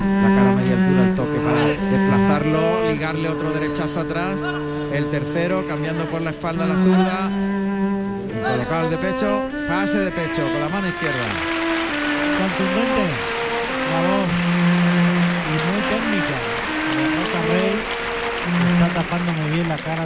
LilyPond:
\new Staff \with { instrumentName = "cello" } { \time 4/4 \tempo 4 = 101 g4 fis4 d4 g4 | a4 d2.~ | d2. fis4 | g2 a8 b8 c'4 |
d'4 e'4 f'4 e'4 | d'4 c'4 ais4 c'4 | f2 ais8 c'8 d'8 ais8 | dis'4 a4 ais4 f4 | }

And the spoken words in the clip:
la cara a media altura, el toque para desplazarlo, ligarle otro derechazo atrás. El tercero, cambiando por la espalda la zurda. Y colocar de pecho, pase de pecho con la mano izquierda. Contundente labor y muy técnica de Roca Rey. Está tapando muy bien la cara